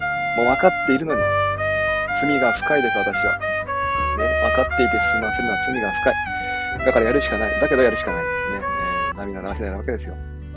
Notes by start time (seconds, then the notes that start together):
0.00 F5
1.08 D5
1.57 D#5
2.07 F5
2.60 G5
3.12 F5
3.40 D#5
3.66 C#5
4.17 D#5
4.70 F5
5.22 F#5
5.74 G#5
6.26 F#5
6.78 E5
7.03 D#5
8.06 B4
8.60 C#5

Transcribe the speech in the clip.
もう分かっているのに、罪が深いです、私は。ね、分かっていて進ませるのは罪が深い。だからやるしかない。だけどやるしかない。ね、えー、涙流せないわけですよ。